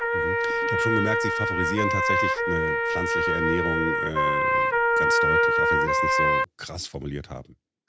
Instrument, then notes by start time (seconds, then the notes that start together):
trumpet
0.00 A#4
1.76 C5
2.36 A#4
4.15 C5
4.71 A#4
5.87 C5